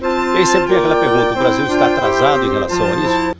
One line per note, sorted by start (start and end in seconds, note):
0.00 0.67 C4
0.00 1.34 F4
0.00 0.68 C5
0.00 0.66 A5
0.66 1.34 A#3
0.66 1.35 D5
0.66 2.66 G5
1.34 1.67 C4
1.34 1.67 E4
1.34 3.33 C5
1.67 1.98 D4
1.67 2.00 F4
1.98 2.32 E4
1.98 2.67 G4
2.33 2.66 C4
2.67 3.33 F3
2.67 3.01 F4
2.67 3.33 A5
3.01 3.33 E4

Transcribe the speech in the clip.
E aí sempre vem aquela pergunta: o Brasil está atrasado em relação a isso?